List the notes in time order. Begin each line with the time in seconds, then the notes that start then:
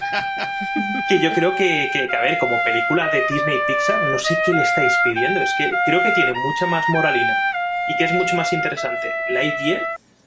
0.00 G5
2.08 F5
3.00 D#5
3.31 D5
4.23 D#5
4.52 F5
5.15 G5
5.72 F5
6.34 A#5
6.94 G5
7.53 F5
8.75 E5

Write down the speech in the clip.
que yo creo que, que, que, a ver, como película de Disney y Pixar, no sé qué le estáis pidiendo. Es que creo que tiene mucha más moralina y que es mucho más interesante Lightyear